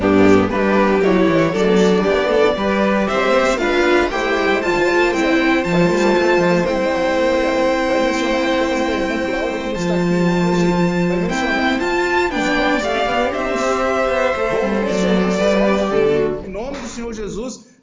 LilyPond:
<<
  \new Staff \with { instrumentName = "violin" } { \time 4/4 \tempo 4 = 117 g'4 b'4 cis''4 d''4~ | d''2 e''4 f''4 | g''4 a''4 g''4 a''4~ | a''4 g''2.~ |
g''2. a''4~ | a''2 g''4 a''4 | g''4 f''4 e''2~ | e''4 d''2. | }
  \new Staff \with { instrumentName = "violin" } { \time 4/4 d'4 g'2 a'4 | g'8 a'8 b'4 c''4 b'4 | c''1~ | c''1~ |
c''1~ | c''1 | d''2 c''2~ | c''2 b'4 a'4 | }
  \new Staff \with { instrumentName = "viola" } { \time 4/4 b4 d'4 e'4 d'4~ | d'4 g'2 f'4 | g'4 f'4 e'4 f'4~ | f'4 e'2.~ |
e'2. f'4~ | f'2 c'4 f'4 | d'4 g'2. | a'2~ a'8 g'4 fis'8 | }
  \new Staff \with { instrumentName = "cello" } { \time 4/4 g,4 g4 fis8 e8 fis4 | b4 g4 c'4 d'4 | e'4 f'4 c'4 f8 g8 | a8 f8 c'2.~ |
c'2. f4~ | f2 e'4 f'4 | b4 a8 b8 c'4. b8 | a8 g8 fis4 g4 d4 | }
>>